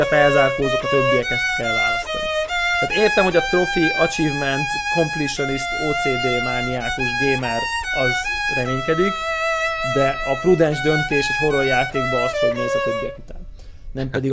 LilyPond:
\new Staff \with { instrumentName = "violin" } { \time 4/4 \tempo 4 = 146 cis''4. dis''8 cis''4 fis''4 | f''4 dis''4 f''4 gis''4 | g''2 gis''2~ | gis''4 f''2.~ |
f''8 fis''8 gis''4 ais''4 fis''4 | gis''4 e''2.~ | e''2 fis''4 gis''4 | fis''4 e''4 d''8 cis''4. | }